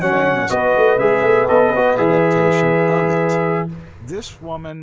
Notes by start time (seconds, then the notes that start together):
0.00 F#3 C#4 C#5 F#5
0.49 B3 F#4 B4 D#5
0.76 A3
0.98 G#3 G#4 E5
1.22 A3
1.48 B3 A4 D#5
1.75 F#4
1.96 E3 G#4 E5